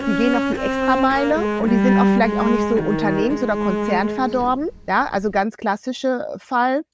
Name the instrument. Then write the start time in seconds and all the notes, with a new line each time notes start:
cello
0.00 C#4
0.56 C4
1.12 A#3
1.35 G#3
1.67 G3
2.22 G#3
2.79 D#3
3.29 G#3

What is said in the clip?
Die gehen noch die Extrameile und die sind auch vielleicht auch nicht so unternehmens- oder konzernverdorben. Ja, also ganz klassische Fall.